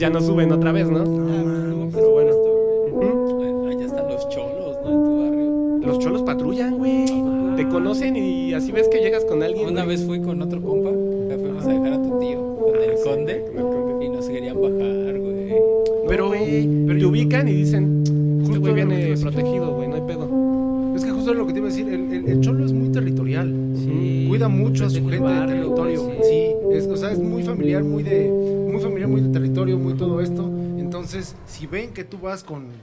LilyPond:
\new Staff \with { instrumentName = "tuba" } { \time 4/4 \tempo 4 = 62 e2 a4 b4 | cis'4 d'4 b4 c'4~ | c'4 a4 f4 g4 | c'8 b8 a4 b4 g4 |
a4 d2. | b4 c'2 c4~ | c2 c'8 b8 a8 g8 | f8 d8 g4 c4 f4 | }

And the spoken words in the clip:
ya no suben otra vez, ¿no? No Ah, pues, no hubo mames. pero bueno. güey. Ujú. Allá están los cholos, ¿no? En tu barrio. Los cholos patrullan, ¿A güey. Te conocen y así ves que llegas con alguien. Una vez fui con otro compa, ya fuimos Ajá. a dejar a tu tío con el Sí, conde con el conde. y nos querían bajar, güey. No, Pero- güey, pero te yo- ubican y dicen, este güey que viene protegido, güey, no hay pedo. Es que justo era lo que te iba a decir, el, el- el cholo es muy territorial. Sí, Cuida mucho a su gente de territorio, güey, man. sí. sí. Es, o sea, es muy familiar, muy de, muy familiar, muy de territorio, muy todo esto. Entonces, si ven que tú vas con